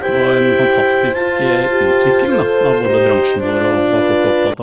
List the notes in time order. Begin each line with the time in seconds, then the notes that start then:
0.00 E4 G4 C5 G5
1.13 F4 A5
1.70 G4
2.28 A4 C5
2.84 D#4 G4
3.39 D4 F4 D5
3.98 B4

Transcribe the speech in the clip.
Og en fantastisk eh, utvikling da, av både bransjen vår og hva folk er opptatt